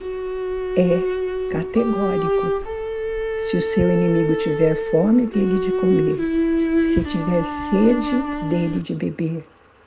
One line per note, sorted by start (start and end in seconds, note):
0.00 1.74 F#4
1.74 2.62 G4
2.65 5.29 A4
5.32 6.18 F#4
6.18 7.04 E4
7.04 8.81 D4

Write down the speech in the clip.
é categórico. Se o seu inimigo tiver fome, dele de comer. Se tiver sede, dele de beber.